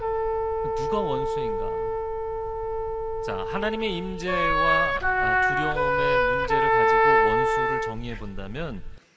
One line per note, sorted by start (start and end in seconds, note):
0.00 4.26 A4
4.26 5.00 C#5
5.01 5.75 F#4
5.75 6.48 B4
6.48 7.96 A4